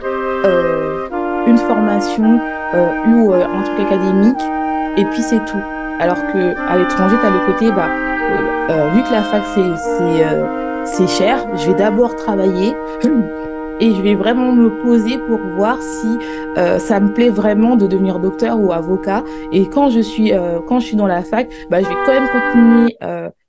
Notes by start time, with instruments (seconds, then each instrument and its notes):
0.00 bassoon C4, clarinet G4, oboe C5, flute D#5
1.09 bassoon D4, clarinet F4, oboe A#4, flute F5
2.17 clarinet D#4, bassoon D#4, flute G5
3.25 bassoon D4, clarinet F4, flute G#5
4.34 clarinet D#4, bassoon D#4, flute G5
4.92 flute G#5
5.20 flute G5
5.99 bassoon D4
6.55 bassoon C4, clarinet D4, oboe D5
7.10 bassoon B3
7.62 bassoon C4, clarinet D#4, oboe G4
8.18 bassoon A#3
8.69 bassoon G#3, oboe C5, flute F5
9.78 bassoon A#3, clarinet D4, oboe A#4
10.37 bassoon C4, clarinet D#4
10.90 bassoon D4, clarinet F4
11.44 bassoon A#3, clarinet D4
11.99 bassoon D#4, clarinet D#4, flute G5
14.18 bassoon D#3
21.80 bassoon B3, oboe G4, clarinet G4
22.40 clarinet D4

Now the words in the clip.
euh, une formation ou un truc académique et puis c'est tout. Alors que à l'étranger, tu as le côté bah vu que la fac c'est c'est c'est cher, je vais d'abord travailler et je vais vraiment me poser pour voir si euh, ça me plaît vraiment de devenir docteur ou avocat. Et quand je suis euh, quand je suis dans la fac, bah, je vais quand même continuer euh,